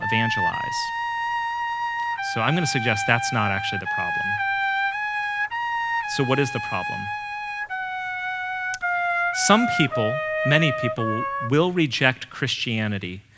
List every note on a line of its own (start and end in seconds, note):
0.00 0.52 A5
0.52 2.17 A#5
2.17 3.82 G5
3.84 4.38 G#5
4.38 4.92 G5
4.92 5.47 G#5
5.50 6.02 A#5
6.02 7.67 G#5
7.69 8.79 F#5
8.81 9.33 F5
9.33 9.59 F#5
9.59 9.87 F5
9.91 10.97 D#5
10.97 11.52 C#5